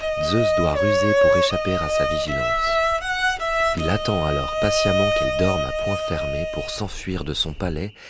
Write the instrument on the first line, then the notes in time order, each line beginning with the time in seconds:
violin
0.00 D#5
0.75 C#5
1.49 D#5
2.28 E5
3.00 F#5
3.39 E5
3.77 D#5